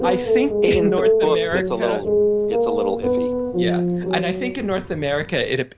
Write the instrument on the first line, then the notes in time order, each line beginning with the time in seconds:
tuba
0.00 B3
0.25 A3
0.50 G#3
1.00 A3
1.51 F#3
2.04 G#3
2.51 A#3
3.02 B3
3.53 F3
4.04 F#3